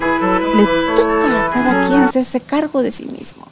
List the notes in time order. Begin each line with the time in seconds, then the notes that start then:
0.00 E3 E4 G#4 B4
0.20 F#3 A4
0.40 G#3 B4
0.63 E3
0.85 A3 C#5
1.08 A4
1.26 E3 B4
1.50 G#4
1.60 D4
1.67 F#3 C#4 A4
1.90 D#4 F#4
2.03 C#4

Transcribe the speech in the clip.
le toca a cada quien hacerse cargo de sí mismo.